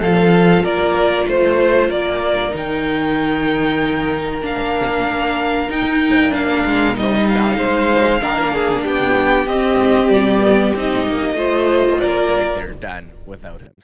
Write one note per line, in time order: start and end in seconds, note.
0.00 0.63 F3
0.00 2.50 F4
0.00 0.63 A4
0.00 0.64 F5
0.63 1.26 A#3
0.63 1.26 A#4
0.63 1.27 D5
1.27 1.89 A3
1.27 1.88 C5
1.27 1.90 C5
1.88 2.52 A#3
1.88 7.57 A#4
1.88 2.53 D5
2.50 4.42 D#3
2.50 4.39 D#4
2.57 4.45 G5
4.41 5.69 A#3
4.41 5.67 D4
4.41 5.71 F5
5.68 6.30 D#4
5.68 6.32 D#4
5.68 6.33 G5
6.30 6.63 A#3
6.30 6.93 D4
6.30 6.96 F5
6.65 6.96 G#3
6.94 7.58 G3
6.94 8.20 D#4
6.94 7.28 D#5
7.28 8.86 F5
7.57 8.21 G#3
7.57 8.20 C5
8.20 8.85 A#3
8.20 9.46 D4
8.20 8.53 A#4
8.53 8.83 G#4
8.83 9.46 B3
8.83 11.35 G4
8.83 9.47 G5
9.46 10.09 C4
9.46 10.42 C4
9.46 10.10 D#5
10.09 10.72 G3
10.09 10.73 D5
10.42 10.74 B3
10.75 11.06 C4
10.75 11.36 D#4
10.75 12.00 D#5
11.07 11.34 A#3
11.34 11.97 A3
11.34 12.62 F4
11.34 12.00 C5
12.00 12.66 A#3
12.00 12.65 A#4
12.00 12.63 D5